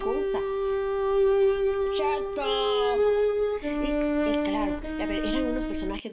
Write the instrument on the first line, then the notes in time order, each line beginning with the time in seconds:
viola
0.00 G4
2.41 G#4
3.61 D4
4.82 D#4